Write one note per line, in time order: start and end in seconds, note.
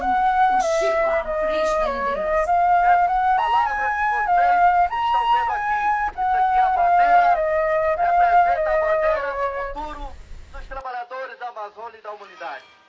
0.00 0.61 F#5
0.62 1.23 E5
1.24 1.85 D#5
1.85 2.15 C#5
2.15 2.45 D#5
2.46 3.07 F5
3.07 3.37 F#5
3.37 3.65 A#5
3.65 4.26 G#5
4.26 4.87 F5
4.90 5.49 A#5
5.49 6.10 G#5
6.15 6.76 F#5
6.76 7.34 F5
7.34 7.96 D#5
7.96 8.55 F5
8.55 9.15 D#5
9.15 9.76 C#5